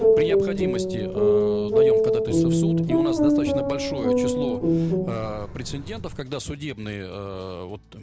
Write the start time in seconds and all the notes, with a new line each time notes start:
0.00 A3
0.28 G3
0.58 F#3
1.14 G#3
1.71 A3
2.29 E3
2.89 E4
3.16 D4
3.45 C#4
4.03 B3
4.61 E3
4.89 F#3